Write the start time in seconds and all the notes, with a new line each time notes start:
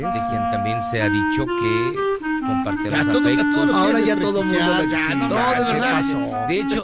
0.02 A#3
0.98 D#4
1.45 F4
1.94 G4
2.20 D#4
2.41 C4
2.66 D4
2.75 D#4
2.89 D4
4.37 D#4
5.07 C#4
5.33 B3
5.84 C#4
6.28 B3
6.55 C#4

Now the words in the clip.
es. De sí. quien también se ha dicho que comparte Ya, los todo- afectos. Ahora ya todo mundo ya, sí, no de ¿qué verdad. pasó? De hecho,